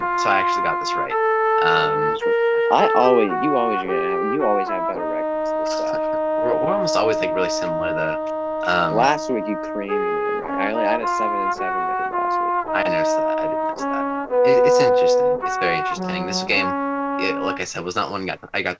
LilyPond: \new Staff \with { instrumentName = "trombone" } { \time 4/4 \tempo 4 = 109 f'2 a'2 | ais'4 a'8 g'8 fis'4 g'4 | fis'8 e'8 dis'2.~ | dis'1~ |
dis'2 gis'4 cis'8 dis'8 | f'4 fis'4 f'4 dis'4~ | dis'4 cis'4 b2 | fis'4 fis4 cis'2 | }